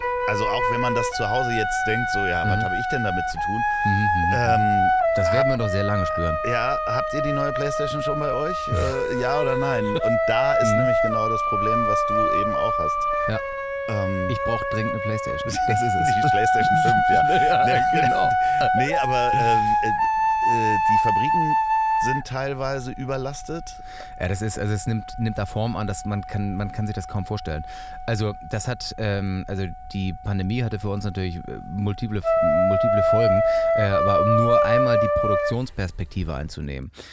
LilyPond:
\new Staff \with { instrumentName = "flute" } { \time 4/4 \tempo 4 = 54 b'4 fis''2 gis''4 | fis''8 e''8 dis''2. | b'4 e''4 d''2 | cis''2 fis''2~ |
fis''4 gis''4 a''2 | fis''1~ | fis''1~ | fis''4 e''4. d''4. | }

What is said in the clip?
Also auch wenn man das zu Hause jetzt denkt, so ja, Mhm. was habe ich denn damit zu tun? Ähm, Das werden wir noch sehr lange spüren. ja, habt ihr die neue Playstation schon bei euch? Äh, ja oder nein? Und da ist Mhm. nämlich genau das Problem, was du eben auch hast. Ja. Ähm, Ich brauche dringend eine Playstation. Das ist es. Die PlayStation 5, ja. Ja, Ja, genau. Nee, aber äh, äh, die Fabriken sind teilweise überlastet. Ja, das ist, also es nimmt, nimmt da Form an, dass man kann, man kann sich das kaum vorstellen. Also das hat, ähm, also die Pandemie hatte für uns natürlich äh, multiple, multiple Folgen, äh, aber um nur einmal die Produktionsperspektive einzunehmen.